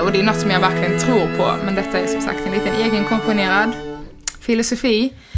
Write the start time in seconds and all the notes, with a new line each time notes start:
0.00 E3 B3 G#4 E5
1.72 A3 C#4 A4
2.30 D3 D4 F#5